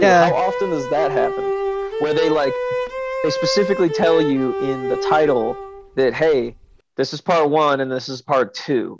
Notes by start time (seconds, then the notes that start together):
0.00 B4
0.95 G4
1.90 A4
2.41 B4
2.89 C5
3.88 A4
4.35 G4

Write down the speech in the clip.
Yeah. How often does that happen? Where they like they specifically tell you in the title that hey, this is part 1 and this is part 2.